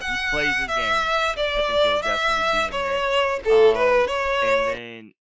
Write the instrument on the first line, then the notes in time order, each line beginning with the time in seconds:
violin
0.00 F#5
0.67 E5
1.36 D5
2.02 E5
2.71 C#5
3.44 A4
3.74 B4
4.07 C#5